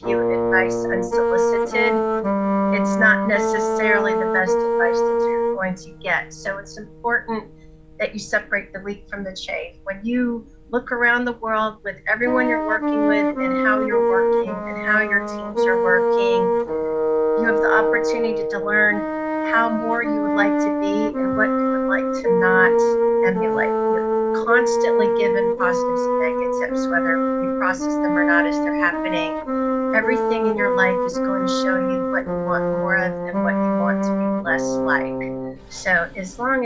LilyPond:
\new Staff \with { instrumentName = "bassoon" } { \time 4/4 \tempo 4 = 54 ais,4 ais8 a8 g4 a4 | ais4 dis2.~ | dis2. dis'8 d'8 | c'8 ais8 gis4 ais4 dis4~ |
dis4 dis'4 d'4 c'4 | ais4 a4 ais4 b4 | c'4 d'4 dis'8 c'8 a8 b8 | c'4 f4 g4 c4 | }